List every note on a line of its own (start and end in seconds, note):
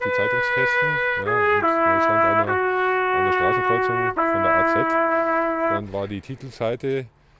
0.00 1.25 B4
1.25 1.62 G#4
1.62 2.45 E4
2.47 4.14 F#4
4.16 5.83 E4